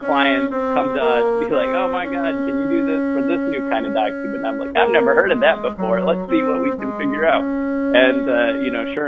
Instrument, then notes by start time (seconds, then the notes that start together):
bassoon
0.01 C#4
0.50 C4
0.99 A#3
1.50 C4
2.01 C#4
4.74 A#3
5.25 G#3
5.77 F#3
6.27 C4
6.77 G#3
7.26 C#4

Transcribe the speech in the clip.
clients come to us be like, "Oh my God, can you do this for this new kind of document?" I'm like, "I've never heard of that before. Let's see what we can figure out." And uh, you know, sure